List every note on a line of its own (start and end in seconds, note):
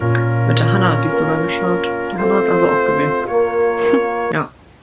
0.00 1.09 A#2
0.00 2.18 C#4
0.00 4.32 F4
0.00 2.17 A#4
1.10 2.18 A#3
2.17 3.27 A3
2.17 3.28 C4
2.17 3.26 C5
3.27 4.32 A#3
3.27 4.32 C#5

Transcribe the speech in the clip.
Mit der Hanna hat die sogar geschaut. Die Hanna hat's also auch gesehen. ja.